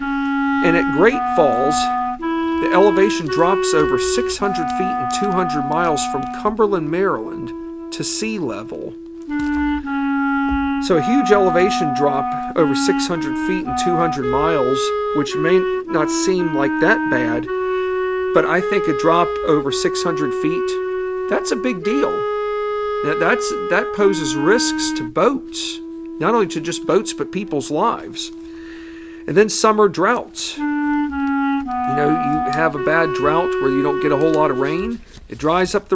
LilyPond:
\new Staff \with { instrumentName = "clarinet" } { \time 4/4 \tempo 4 = 55 cis'4 b4 e'4 fis'4 | b2 e'2~ | e'8 d'8 cis'4 b4. cis'8 | dis'8 b8 gis'4 fis'8 e'8 dis'4 |
fis'4 gis'4 fis'2 | gis'2 dis'4 e'4~ | e'1 | d'8 cis'8 b4 fis'2 | }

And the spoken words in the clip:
And at Great Falls, the elevation drops over 600 feet and 200 miles from Cumberland, Maryland to sea level. So, a huge elevation drop over 600 feet and 200 miles, which may not seem like that bad, but I think a drop over 600 feet, that's a big deal. Now, that's, that poses risks to boats, not only to just boats, but people's lives. And then summer droughts. You know, you have a bad drought where you don't get a whole lot of rain, it dries up the